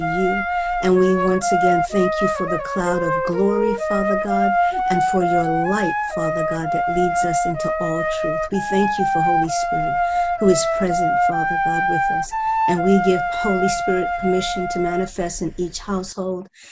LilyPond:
\new Staff \with { instrumentName = "flute" } { \time 4/4 \tempo 4 = 127 f''2 cis''4 f''4 | dis''4 cis''16 dis''16 cis''8 c''4 ais'4 | dis''4 f''4 fis''4 f''8 fis''8 | gis''4 dis''4 f''2 |
dis''2 gis''4 g''4 | f''2 e''4 f''4 | g''2 a''4 f''4~ | f''1 | }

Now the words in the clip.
you. And we once again thank you for the cloud of glory, Father God, and for your light, Father God, that leads us into all truth. We thank you for Holy Spirit, who is present, Father God, with us. And we give Holy Spirit permission to manifest in each household